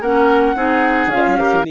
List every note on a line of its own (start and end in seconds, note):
0.00 0.55 A#3
0.00 0.56 C#4
0.00 0.55 A#4
0.00 1.10 F#5
0.55 1.07 C4
0.55 1.10 D#4
0.55 1.38 G#4
1.07 1.61 C#4
1.07 1.37 F4
1.07 1.65 F5
1.37 1.64 G4
1.37 1.65 A#4